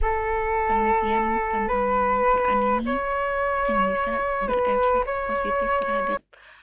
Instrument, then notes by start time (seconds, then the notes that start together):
flute
0.01 A4
1.68 B4
2.85 C#5
4.47 B4
5.05 C#5